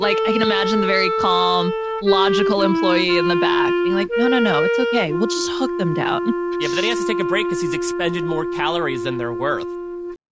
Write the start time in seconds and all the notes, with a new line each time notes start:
0.00 A4
2.04 G4
2.56 E4
3.06 F4
4.08 A#4
5.06 F4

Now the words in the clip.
Like I can imagine the very calm, logical employee in the back being like, "No, no, no, it's okay. We'll just hook them down." Yeah, but then he has to take a break because he's expended more calories than they're worth.